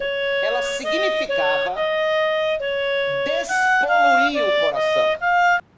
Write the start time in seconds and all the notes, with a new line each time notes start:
0.00 C#5
0.83 D#5
1.28 C#5
1.75 D#5
2.60 C#5
3.48 F#5
3.87 F5
4.33 D5
4.73 D#5
5.20 F5